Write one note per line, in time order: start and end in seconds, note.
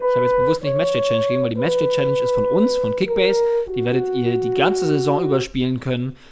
0.00 0.60 B4
0.62 1.53 C#5
1.55 3.06 B4
3.06 3.67 A#4
3.67 5.47 F#4